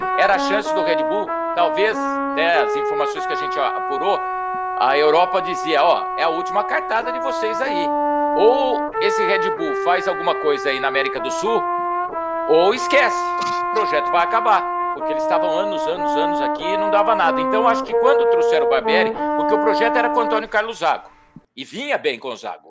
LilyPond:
\new Staff \with { instrumentName = "trombone" } { \time 4/4 \tempo 4 = 94 fis'8 cis'8 dis'4 e'8 dis'8 cis'4 | gis'4 fis'2.~ | fis'2. e'4 | d'2 a'4 g'4~ |
g'4. e'8 f'4 e'4 | f'2.~ f'8 dis'8~ | dis'4 d'4 dis'4 c'4 | ais4. a8 d'2 | }